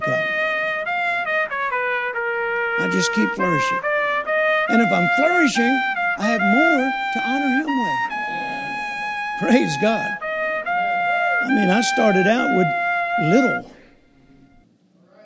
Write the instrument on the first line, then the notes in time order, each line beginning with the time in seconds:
trumpet
0.00 D#5
0.85 F5
1.25 D#5
1.50 C#5
1.71 B4
2.14 A#4
3.38 C5
3.82 D5
4.25 D#5
4.67 F5
5.54 G5
5.95 F5
6.21 D#5
6.38 F5
6.78 G5
7.66 A#5
8.09 G#5
10.21 D#5
10.65 F5
11.48 G5
12.37 F5